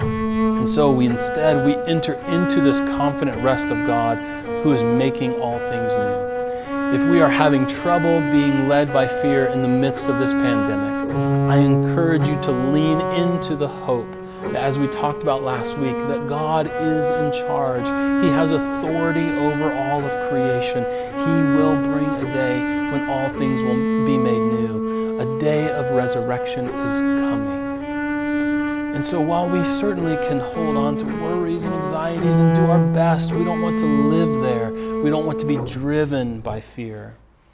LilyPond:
\new Staff \with { instrumentName = "double bass" } { \time 4/4 \tempo 4 = 54 a4 b4 cis'4 d'4 | ais4 b4 cis'4 d'4 | b4 cis'4 cis4 fis4~ | fis4 gis4 ais4 b4 |
cis'4 d'4 b4 cis'4 | d'4 a2 b4 | cis'4 d'4. cis'8 b8 a8 | gis8 fis8 e4 a2 | }